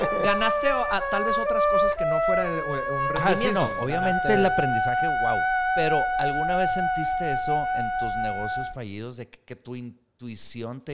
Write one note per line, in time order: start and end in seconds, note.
0.00 0.96 D5
0.98 1.45 C#5
1.45 1.94 D5
1.96 2.43 E5
2.43 3.87 C#5
3.87 8.75 F#5